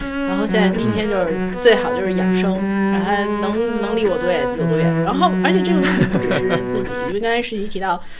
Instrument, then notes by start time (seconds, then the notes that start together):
cello
0.00 C#4
0.48 F#3
0.77 G#3
1.01 A#3
1.29 F#3
1.53 B3
2.03 F#3
2.58 G3
3.04 G#3
3.54 A#3
4.07 B3
4.58 E3
5.08 F#3
6.09 B2
6.87 B3